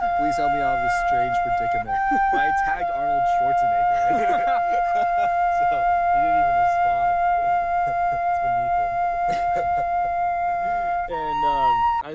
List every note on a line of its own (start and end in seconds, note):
0.00 1.85 F5
1.85 2.77 G5
2.78 11.09 F5
11.10 12.01 A#5